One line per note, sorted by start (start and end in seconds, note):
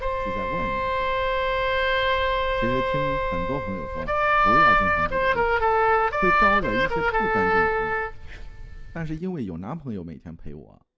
0.00 4.06 C5
4.06 5.08 D5
5.10 5.35 C5
5.35 5.60 A#4
5.60 6.11 A4
6.11 6.62 D5
6.62 6.88 C5
6.90 7.12 A#4
7.12 8.13 A4